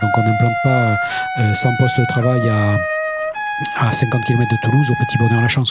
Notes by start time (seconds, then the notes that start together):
0.00 F5
1.10 F#5
2.21 D#5
3.33 G#5